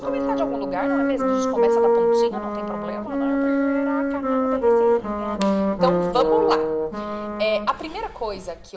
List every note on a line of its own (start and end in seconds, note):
0.00 0.75 C#3
0.75 1.14 C#4
1.17 1.55 C4
1.55 2.30 A#3
2.30 3.06 G#3
3.06 4.21 C#4
4.21 4.60 C4
4.60 4.99 A#3
5.03 5.37 G#3
5.37 5.76 G3
5.78 6.13 F3
6.13 6.90 D#3
6.91 7.68 G#3